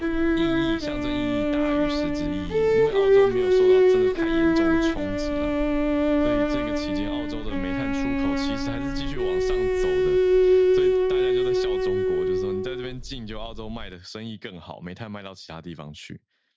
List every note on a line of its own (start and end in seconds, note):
0.00 0.81 E4
0.81 2.47 D4
2.50 2.91 A4
2.92 3.30 G4
3.30 4.13 F#4
4.16 4.96 E4
4.96 7.46 D4
7.49 9.16 C#4
9.16 12.91 F#4